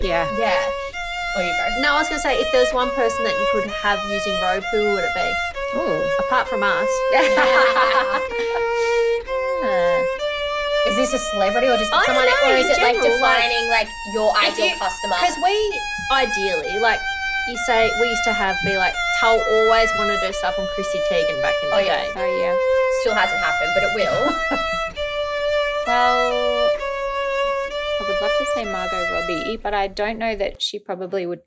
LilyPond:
\new Staff \with { instrumentName = "violin" } { \time 4/4 \tempo 4 = 65 cis''4 f''4. dis''8 cis''4 | dis''4 f''4 cis''4 c''4~ | c''4 ais'4 c''4 d''4 | dis''4 f''4 g''8 gis''8 ais''4~ |
ais''4 gis''4 g''4 f''4 | g''8 f''8 e''4 d''2 | c''4 f''4 e''4 d''4 | e''8 d''8 cis''4 d''4 e''4 | }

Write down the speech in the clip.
Yeah. Yeah. Oh, you go. No, I was going to say, if there's one person that you could have using robe, who would it be? Yeah. Oh. Apart from us. Ah. Is this a celebrity or just I don't someone, know, or is in it like general, like- defining like, your If ideal you- customer? Because we ideally, like you say, we used to have be like, Tull always wanted her stuff on Chrissy Teigen back in the Oh, yeah. day. Oh yeah. Still hasn't happened, but it will. Well, I would love to say Margot Robbie, but I don't know that she probably would